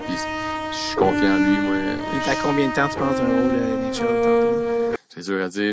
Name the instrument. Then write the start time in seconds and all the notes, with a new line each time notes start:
double bass
0.00 D#4
1.04 D4
1.99 D#4
2.99 C4
3.96 A#3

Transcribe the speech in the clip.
Puis je suis confiant en lui, moi. Il est à combien de temps, tu penses, d'un rôle euh, NHL temps plein? C'est dur à dire.